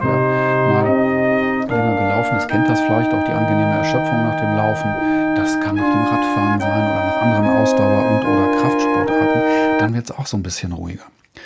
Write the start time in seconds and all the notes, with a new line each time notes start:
0.00 C3 D#4 G4 C5
0.84 C4 D#5
1.67 A#3 D4 A#4 F5
2.49 D#4 G5
3.28 D#3
4.97 D#4
5.75 D4 F4 G#5
6.57 C#4 D#4 G5
7.42 C4 C5 G#5
8.23 D4 F4 A#4
9.06 D#4 G5